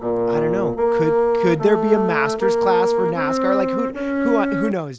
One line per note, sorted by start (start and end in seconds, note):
0.00 0.76 A#2
0.76 1.55 A#3
1.59 2.38 A3
2.39 3.14 A#3
3.14 3.93 C4
3.93 4.72 C#4